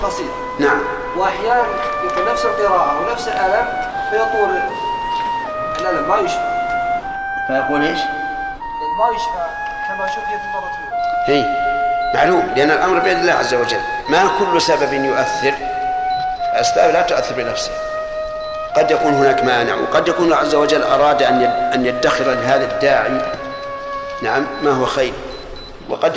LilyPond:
\new Staff \with { instrumentName = "flute" } { \time 4/4 \tempo 4 = 77 b'2 d''2 | fis''4 g''4 ais''4 dis''4 | f''4 g''2 ais''4 | gis''2 f''2 |
fis''4 gis''4 ais''4 gis''4 | fis''4 f''4 dis''2 | f''4 cis''4 dis''4 f''4 | dis''2 cis''2 | }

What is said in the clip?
قصير نعم. وأحيانا يقول نفس القراءة ونفس الألم فيطول. الألم ما يشفى. فيقول إيش؟ ما يشفى كما شفيت المرة الأولى هي معلوم. لأن الأمر بيد الله عز وجل. ما كل سبب يؤثر. الأسباب لا تؤثر بنفسها قد يكون هناك مانع وقد يكون الله عز وجل أراد أن أن يدخر لهذا الداعي نعم ما هو خير؟ وقد